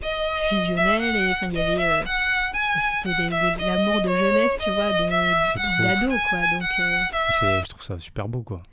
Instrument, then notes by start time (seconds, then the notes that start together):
violin
0.02 D#5
0.76 E5
0.99 F#5
1.55 D#5
1.78 E5
2.05 F#5
2.53 G#5
3.05 F#5
3.31 E5
3.58 D#5
4.07 C#5
4.59 D#5
5.10 E5
5.56 F#5
6.10 G#5
6.60 F#5
7.12 E5